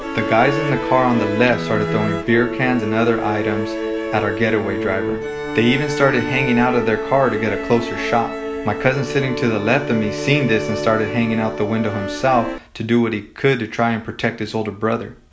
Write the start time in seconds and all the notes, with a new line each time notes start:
0.00 C#4 E4 A4 C#5
0.40 D4
0.75 E4 B4
1.11 D4
1.33 C#4
1.48 E3 B3 G#4 E5
1.85 E4
2.21 A3 A4 C#5
4.47 A2
5.20 D3 D4 F#5
6.68 A3 C#4 E5
8.90 D3 F#4 D5
11.87 D4
12.22 C4 E4